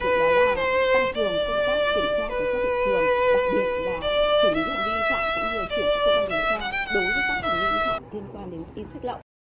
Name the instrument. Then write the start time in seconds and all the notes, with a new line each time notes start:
violin
0.00 B4
0.55 C5
1.14 D5
2.29 B4
4.01 D5
4.54 E5
5.69 D5
6.30 E5
6.60 F#5
6.71 G5
6.86 F#5
7.42 E5